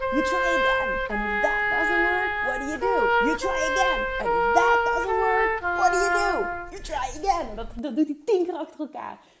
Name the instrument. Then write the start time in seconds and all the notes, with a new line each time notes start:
oboe
0.00 C5
1.09 G#4
2.80 A#4
3.41 C5
4.23 A#4
5.07 A4
5.61 F4